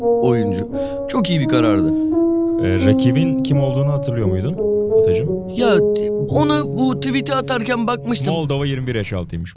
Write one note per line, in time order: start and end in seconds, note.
0.00 0.70 A#3
0.72 1.41 C#4
1.41 2.11 D#4
2.12 2.79 E4
2.79 3.49 C4
3.51 4.21 C#4
4.23 4.56 F#3
4.56 4.89 G#3
4.89 5.24 A3
5.25 5.58 F#3
5.58 6.28 G#3
6.29 8.39 C#3